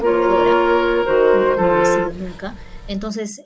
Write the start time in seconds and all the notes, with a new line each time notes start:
0.00 A#3 F4 A#4 C#5
1.05 D#3 F#4 C5
1.56 F3 F4 A4